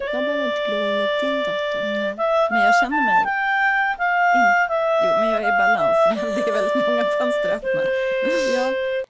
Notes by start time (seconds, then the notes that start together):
0.00 D5
2.17 E5
2.49 F5
2.90 A5
3.24 G5
3.98 F5
4.68 E5
5.41 F5
5.77 E5
6.14 D5
7.62 C5